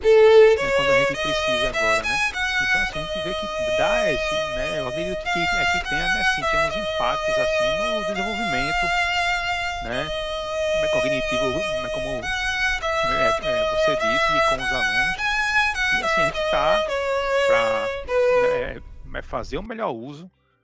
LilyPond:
\new Staff \with { instrumentName = "violin" } { \time 4/4 \tempo 4 = 103 a'4 cis''4 dis''4 e''8 gis''8 | fis''4 dis''2.~ | dis''4 f''4 fis''4 e''8 dis''8~ | dis''2 f''2~ |
f''4 dis''2.~ | dis''4 fis''4 e''4 dis''4 | e''4 fis''4 gis''4 fis''8 e''8 | dis''4 cis''2 b'4 | }